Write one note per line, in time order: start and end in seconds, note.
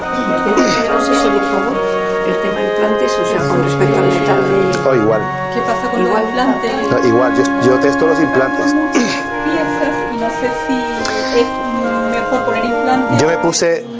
0.00 0.85 C4
0.00 0.85 D#4
0.00 1.27 D#5
0.00 0.85 F#5
0.86 1.70 C#4
0.86 1.70 G#4
0.86 1.70 F5
1.27 2.53 C#5
1.70 2.53 F#3
1.70 2.55 A#4
1.70 3.37 D#5
2.53 3.37 G#3
2.53 5.08 G#4
2.53 3.39 C5
3.37 5.07 C#3
3.37 9.30 C#5
3.37 5.06 F5
5.08 6.75 F#3
5.08 6.77 F#4
5.08 6.76 A#5
6.75 9.29 C#4
6.75 10.16 F4
6.75 10.14 G#5
9.29 10.13 D4
9.29 10.99 A#4
10.13 10.98 D#4
10.13 12.70 D#4
10.20 11.82 G5
10.99 11.83 C4
10.99 12.68 C5
11.82 12.66 G#3
11.82 13.51 F5
12.66 13.51 A#3
12.66 13.51 D4
12.66 13.51 A#4